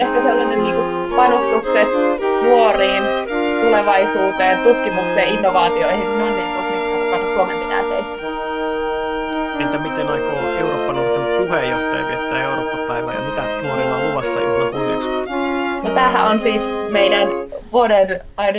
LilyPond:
<<
  \new Staff \with { instrumentName = "violin" } { \time 4/4 \tempo 4 = 110 gis'2 cis''4 c''4 | ais'4 dis''4 f''4 g''4~ | g''4 gis''4 f''2~ | f''2. g''4~ |
g''2. f''8 dis''8 | d''4 g''2. | dis''4 f''4 cis''4 dis''4 | f''4 dis''2 cis''4 | }
  \new Staff \with { instrumentName = "clarinet" } { \time 4/4 dis'4 f'4. g'8 gis'4 | g'4 c''4 ais'2 | c''2 ais'2~ | ais'1~ |
ais'2 c''2 | ais'1 | c''2 ais'4 gis'8 fis'8 | f'4 ais'4 gis'2 | }
  \new Staff \with { instrumentName = "saxophone" } { \time 4/4 c'2 cis'4 dis'8 f'8 | g'2 f'4 dis'4~ | dis'2 d'2~ | d'2. dis'4~ |
dis'2. f'4~ | f'4 dis'2.~ | dis'4 c'4 f'4 dis'4 | cis'2 c'4 f'4 | }
  \new Staff \with { instrumentName = "bassoon" } { \time 4/4 gis4 f4 ais4 c'8 d'8 | dis'4 c'4 d'4 dis'4 | c'4 f4 ais2~ | ais2. dis4~ |
dis4 dis'8 d'8 c'8 ais8 a4 | ais4 dis'2 dis4 | gis4 a4 ais4 c'4 | cis'4 fis4 gis4 cis4 | }
>>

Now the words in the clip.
ehkä sellainen niin kuin panostukset nuoriin, tulevaisuuteen, tutkimukseen, innovaatioihin, ne on niin jutut, minkä takana Suomen pitää seistä. Entä miten aikoo Eurooppa-nuorten puheenjohtaja viettää Eurooppa-päivää ja mitä nuorilla on luvassa juhlan kunniaksi? No tämähän on siis meidän vuoden aina